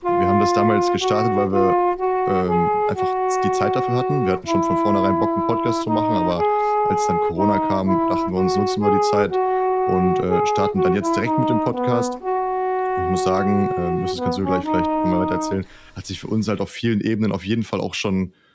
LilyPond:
\new Staff \with { instrumentName = "saxophone" } { \time 4/4 \tempo 4 = 123 f'2 fis'4 f'4 | fis'4 gis'4 fis'2~ | fis'4 e'2. | dis'4 gis'2 dis'4 |
e'4 fis'4 gis'4 fis'4~ | fis'4 gis'4 fis'8 e'8 dis'4 | b4 fis'2.~ | fis'4 b8 cis'8 dis'2 | }